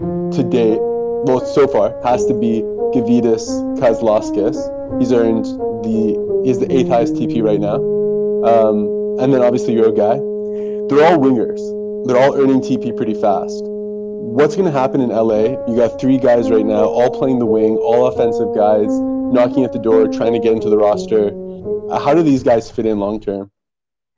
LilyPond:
\new Staff \with { instrumentName = "tuba" } { \time 4/4 \tempo 4 = 86 f4 ais4 cis'4 gis4 | ais4 c'8 cis'8 dis'8 cis'8 c'4 | ais8 gis8 g8 f8 dis4 gis4~ | gis1~ |
gis1~ | gis2 cis'4. c'8 | ais4 a4 ais4 c'4 | cis'8 c'8 ais8 gis8 fis4 gis4 | }